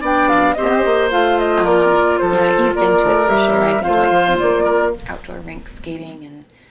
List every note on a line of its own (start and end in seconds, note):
0.00 0.55 B3
0.00 0.55 D4
0.00 0.55 D5
0.00 0.28 G5
0.28 0.53 F5
0.53 0.84 C4
0.53 1.10 G4
0.53 1.64 C5
0.53 1.07 D#5
0.84 1.11 A#3
1.10 1.65 A3
1.10 3.25 F4
1.10 1.38 F5
1.38 1.64 D#5
1.64 2.19 A#3
1.64 2.19 A#4
1.64 2.17 D5
2.17 2.75 F3
2.17 2.75 A4
2.17 2.72 C5
2.75 3.02 A#3
2.75 3.83 A#4
2.75 3.29 D5
3.03 3.29 A3
3.25 3.83 G3
3.25 3.80 G4
3.25 3.82 E5
3.82 4.10 A3
3.82 4.93 F4
3.82 4.64 C5
3.82 4.36 F5
4.10 4.37 F3
4.38 4.96 A#3
4.38 4.93 D5
4.64 4.91 A#4